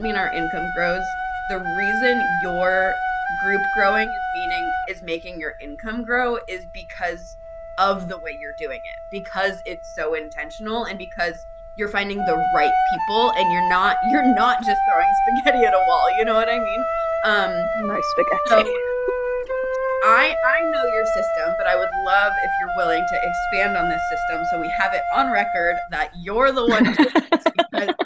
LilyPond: \new Staff \with { instrumentName = "flute" } { \time 4/4 \tempo 4 = 74 fis''2 g''4 fis''4 | g''4 fis''4 e''2~ | e''1~ | e''2. fis''4 |
a''4 fis''4 g''4 fis''4 | e''2 d''4 b'4 | c''4 e''2 g''4 | f''1 | }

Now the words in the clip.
mean our income grows. The reason your group growing is meaning is making your income grow is because of the way you're doing it, because it's so intentional and because you're finding the right people and you're not you're not just throwing spaghetti at a wall you know what i mean um no spaghetti so I I know your system, but I would love if you're willing to expand on this system so we have it on record that you're the one because